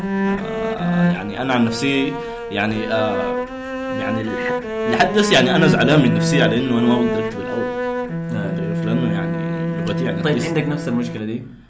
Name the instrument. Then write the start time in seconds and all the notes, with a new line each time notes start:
cello
0.00 G3
0.39 A3
0.79 F3
1.15 A#3
2.74 B3
3.47 C4
4.25 B3
4.62 A3
5.02 G#3
5.39 F#3
5.79 E3
6.57 A3
7.33 B3
8.09 E3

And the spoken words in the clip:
آه يعني أنا عن نفسي يعني آه يعني لحد هسه يعني أنا زعلان من نفسي على إنه أنا ما بقدر أكتب العربي آه. لأنه يعني لغتي يعني طيب. عندك نفس المشكلة دي